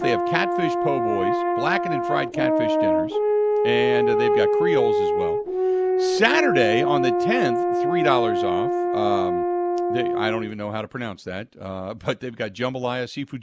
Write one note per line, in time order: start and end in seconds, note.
0.00 2.32 F4
2.33 3.11 D#4
3.11 5.44 G#4
5.46 6.24 F#4
6.24 10.53 F4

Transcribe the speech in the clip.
They have catfish po' boys, blackened and fried catfish dinners, and uh, they've got Creoles as well. Saturday on the 10th, $3 off. Um, they, I don't even know how to pronounce that, uh, but they've got jambalaya, seafood